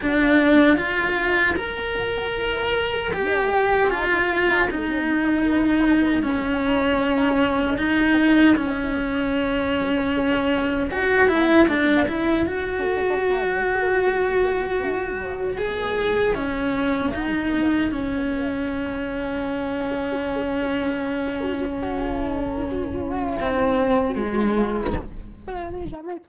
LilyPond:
\new Staff \with { instrumentName = "cello" } { \time 4/4 \tempo 4 = 77 d'4 f'4 ais'2 | g'4 f'4 dis'2 | cis'2 dis'4 cis'4~ | cis'2 fis'8 e'8 d'8 e'8 |
fis'1 | gis'4 cis'4 dis'4 cis'4~ | cis'1~ | cis'2 c'4 gis4 | }